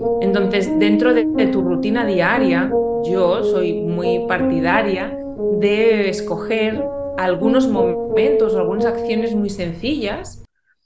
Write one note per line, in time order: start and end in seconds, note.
0.00 0.66 A#3
0.66 1.33 D#4
1.34 1.99 C4
1.99 2.33 C#4
2.34 2.68 C4
2.69 3.36 A#3
3.36 4.03 G#3
4.03 4.36 A#3
4.38 4.71 C4
4.71 5.36 C#4
5.36 6.71 G#3
6.74 7.40 C#4
7.40 7.74 C4
7.75 8.09 A#3
8.09 8.77 A3
8.77 9.44 A#3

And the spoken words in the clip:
Entonces, dentro de, tu rutina diaria, yo soy muy partidaria de escoger algunos momentos o algunas acciones muy sencillas